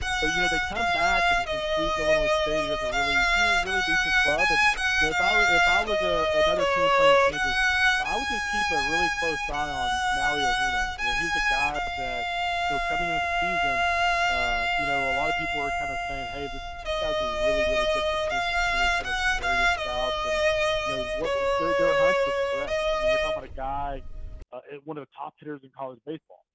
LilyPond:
\new Staff \with { instrumentName = "violin" } { \time 4/4 \tempo 4 = 82 fis''4 f''4 dis''2 | f''4 fis''4 gis''8 fis''8 f''4 | dis''4 cis''4 fis''4 gis''4~ | gis''4 fis''2 gis''4 |
f''1~ | f''2. dis''4~ | dis''4 f''4 fis''8 f''8 dis''4~ | dis''4 cis''2 dis''4 | }